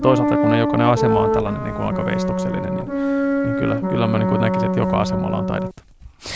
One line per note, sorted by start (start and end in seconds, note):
0.00 0.94 D4
0.94 1.42 A3
1.44 1.89 G#3
1.89 2.84 F#3
2.86 3.81 C#4
3.81 5.71 F#3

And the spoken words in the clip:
toisaalta kun ne jokainen asema on tällainen niin kuin aika veistoksellinen, niin, niin kyllä, kyllä mä niin kuin näkisin, että joka asemalla on taidetta.